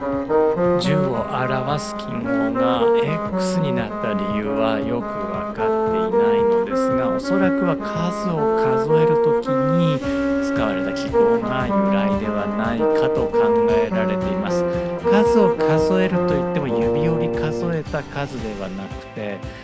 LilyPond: \new Staff \with { instrumentName = "bassoon" } { \time 4/4 \tempo 4 = 108 cis8 dis8 f8 fis8 gis2 | cis'8 c'8 ais8 gis8 fis4 gis4 | cis4 gis4 a4 ais4 | c'4 cis'4 gis4 a4 |
ais4 c'4 cis'2 | ais8 gis8 g4 gis4 dis4 | ais4 fis4 f4 ais4 | dis4 f4 ais,2 | }